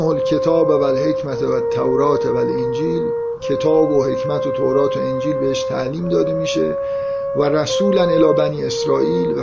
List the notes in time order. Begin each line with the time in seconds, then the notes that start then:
0.00 C5
1.29 A#4
3.40 C5
6.00 C#5
7.66 C5
8.54 A#4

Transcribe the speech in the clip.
الکتاب و الحکمت و تورات و الانجیل. کتاب و حکمت و تورات و انجیل بهش تعلیم داده میشه. و رسولا الی بنی اسرائیل و